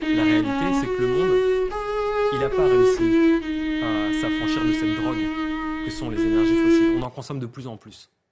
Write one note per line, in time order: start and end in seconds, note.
0.01 0.43 D#4
0.43 0.84 C#4
0.84 1.69 F#4
1.70 2.52 G#4
2.52 2.94 F#4
2.98 3.41 E4
3.41 6.15 D#4
6.15 7.00 E4